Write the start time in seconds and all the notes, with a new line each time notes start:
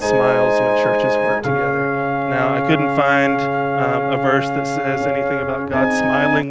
0.00 G#3 D#4 C5 G#5
1.42 C#3 C#4 G#4 F5
4.99 C#4
5.71 C4 D#4 G#5